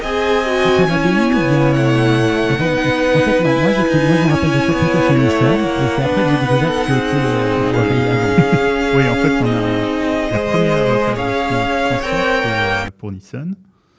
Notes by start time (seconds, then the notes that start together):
0.00 C4 G#4 D#5 G#5
0.46 F#4
0.87 C#4 E4 C#5
1.33 B3
1.73 A3 F#5
2.58 B3 D#4 B4
3.43 E4 G#5
3.87 D#4
4.28 C#4 C#5
4.72 B3
5.17 A3 F#5
5.59 A#3
6.02 B3 D4 B4
6.43 D#4
6.67 A4
6.87 C4 G#4
7.72 C#4 F5
8.60 C#4
9.43 C4 D#4 D#5
10.30 G#3 G#4 C5
11.14 C#4 C#5 F5
12.01 C4 A#4 G5
12.43 A#3